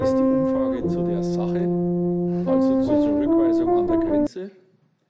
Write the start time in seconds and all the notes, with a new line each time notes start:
0.00 C4
0.82 F3
2.45 C4
2.87 D4
3.26 E4
3.66 F4
3.88 E4
4.09 D4